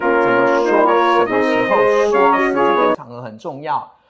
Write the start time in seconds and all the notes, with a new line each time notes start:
0.00 A#3 C#4 F4 A#4
0.64 D#4 C5
0.83 F4 A#4 C#5
1.25 C4 D#4 G#4 D#5
1.46 A#4
1.67 G#3 G#4 C5
2.09 C#4 C#5 F5
2.32 F#4 D#5
2.53 F4 G#4 C#5
2.74 B3 D#4